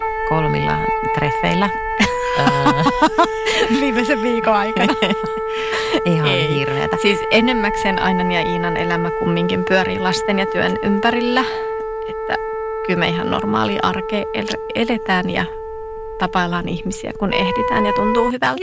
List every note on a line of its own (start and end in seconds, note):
0.00 2.02 A4
2.02 3.03 B4
3.06 17.29 A4
17.29 18.31 B4